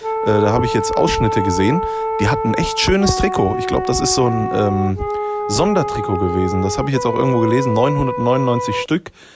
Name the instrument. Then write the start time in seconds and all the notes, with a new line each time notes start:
saxophone
0.00 A4
2.95 F#4
4.94 G#4
6.92 B4